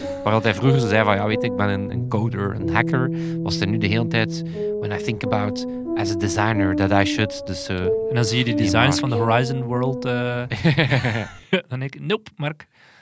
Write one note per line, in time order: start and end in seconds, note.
0.00 0.63 C#4
0.63 1.28 A#3
1.30 1.93 B3
1.93 2.58 B2
2.59 4.53 E3
4.53 5.18 G#3
5.22 5.85 B3
5.85 6.50 E4
6.54 7.15 D4
7.15 7.80 C#4
7.81 8.46 A3
8.46 9.10 D4
9.10 9.72 A#3
9.72 10.37 B3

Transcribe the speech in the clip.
waar dat hij vroeger zei van, ja weet ik, ik ben een, een coder, een hacker, was hij nu de hele tijd, when I think about as a designer that I should. Dus eh, En dan zie je die designs van de Horizon World. eh, dan denk ik, nope, Mark.